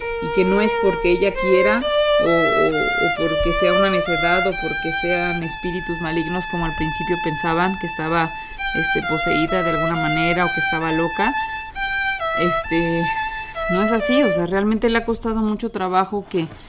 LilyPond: \new Staff \with { instrumentName = "violin" } { \time 4/4 \tempo 4 = 133 ais'2. c''4 | d''4 e''4 f''4 d''4~ | d''4 f''4 g''2 | a''1~ |
a''2. g''4 | f''4 e''4 f''4 g''4 | a''2 g''4 e''4 | a''2 e''4 d''4 | }